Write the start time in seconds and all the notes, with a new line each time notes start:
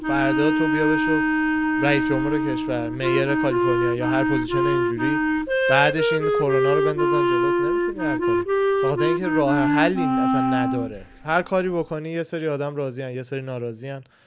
0.00 D#4
3.00 F4
3.24 D#4
3.49 F4
3.96 D#4
4.47 F4
4.95 D#4
5.46 C5
5.95 A#4
6.19 G#4
6.45 G4
6.94 F4
7.95 D#4
8.18 F4
8.45 G4
8.94 F4
9.20 D#4
9.42 D4
9.92 C4